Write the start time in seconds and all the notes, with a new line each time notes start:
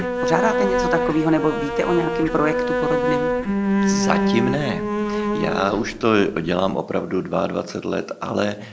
0.00 B3
1.11 A#3
2.28 B3
3.45 G3
4.58 G#3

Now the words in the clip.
Pořádáte něco takového nebo víte o nějakém projektu podobným? Zatím ne. Já už to dělám opravdu 22 let, ale